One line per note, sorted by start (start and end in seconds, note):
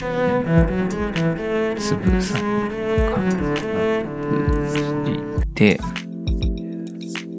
0.01 0.45 B3
0.45 0.68 E3
0.68 0.90 F#3
0.90 1.13 G#3
1.15 1.37 E3
1.37 1.76 A3
1.76 1.98 G#3
2.03 2.26 F#3
2.26 2.71 G#3
2.71 3.16 A3
3.16 3.38 F#3
3.38 3.61 D3
3.61 4.04 A3
4.04 5.40 D3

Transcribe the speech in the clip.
みたいなのをつぶさに観察して